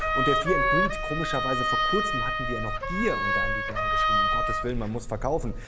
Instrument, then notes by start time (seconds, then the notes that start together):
oboe
0.00 D#5
0.44 C#5
0.88 D#5
2.81 C#5
3.75 D#5